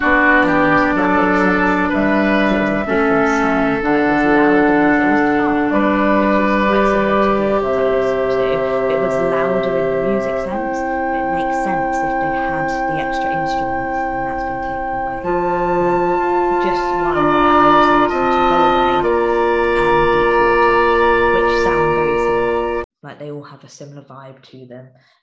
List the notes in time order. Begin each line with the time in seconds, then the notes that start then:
0.00 B3 D4 F#4 D5
0.46 G4
0.94 F#3 A4
1.89 G3 B4 E5
2.85 A3 C#4 A4
3.81 D3 D4 F#5
5.70 G3 B4 D5
6.68 G4
7.61 C3 C5 E5
10.47 C4 E4 G5
15.22 F3 F4 A5
16.18 F4
17.13 D4 D5 A#5
18.09 C4 D#5 A5
19.02 A#3 D5 A#5